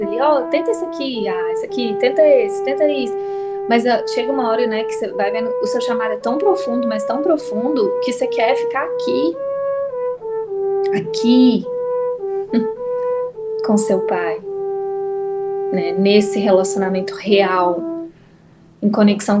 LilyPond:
\new Staff \with { instrumentName = "horn" } { \time 4/4 \tempo 4 = 106 e'2 a'4 g'4~ | g'2. a'4~ | a'4 b'2 cis''4~ | cis''4 b'4. ais'4 b'8~ |
b'8 cis''4 b'8 a'8 g'4 a'8~ | a'8 b'4 g'8 a'8 b'4 a'8~ | a'4. g'2~ g'8~ | g'2~ g'8 f'8 e'4 | }